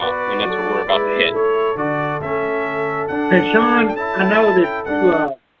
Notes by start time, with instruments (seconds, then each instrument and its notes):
0.00 tuba B3, trombone F#4, horn B4, trumpet D5
0.43 tuba F#3, horn A4
0.87 tuba G#3, trombone E4, horn B4
1.31 tuba A3, horn A4, trumpet C#5
1.75 tuba D3, trombone F#4, trumpet D5
2.19 tuba A3, trombone C#4, trumpet E5
3.07 tuba D4, trombone D4, trumpet F#5
3.88 trumpet G5
3.95 tuba C#4, trombone E4, trumpet A5
4.62 trumpet G5
4.84 tuba D4, trombone D4, trumpet F#5